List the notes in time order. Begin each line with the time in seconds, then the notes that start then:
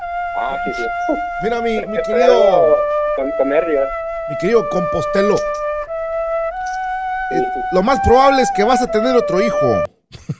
0.00 F5
1.85 E5
2.51 D5
3.19 E5
4.52 D5
5.86 E5
6.50 F#5
7.85 G5
8.52 F#5
8.87 E5
9.19 D5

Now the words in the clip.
Ah, sí, sí. Mira, mi, mi querido, Con, mi querido Compostelo. Eh, lo más probable es que vas a tener otro hijo.